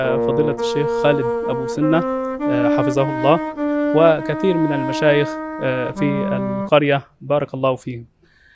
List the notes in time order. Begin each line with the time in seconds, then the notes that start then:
0.01 A#2
0.56 A#3
1.80 C4
2.38 D4
2.95 D#4
3.55 D4
4.16 D#4
5.95 G3